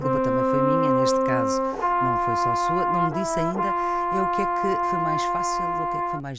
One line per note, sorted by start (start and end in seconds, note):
0.00 1.76 C4
1.81 3.11 F4
3.11 3.55 E4
3.57 6.20 F4